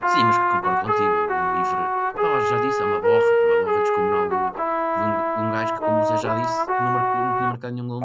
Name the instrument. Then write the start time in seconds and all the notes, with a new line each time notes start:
trombone
0.02 F4
0.63 F#4
0.87 G#4
1.28 F#4
2.17 G#4
3.02 A#4
3.66 G#4
4.30 F#4
4.57 E4
5.81 D#4
6.26 E4
6.68 F#4